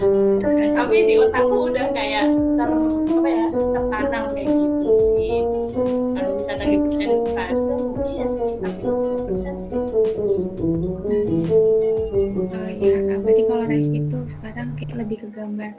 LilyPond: \new Staff \with { instrumentName = "tuba" } { \time 4/4 \tempo 4 = 136 g4 d'4 a4 b4 | cis'4 d'4 dis'4 e'4 | b4 cis'4 d'4 a4 | ais4 b4 cis'4 d'4 |
ais4 b4 cis'8 b8 ais8 fis8 | b4 fis4 b8 a8 gis16 g16 fis8 | e8 fis8 gis8 e8 a4. g8 | fis4 g4 a4 d4 | }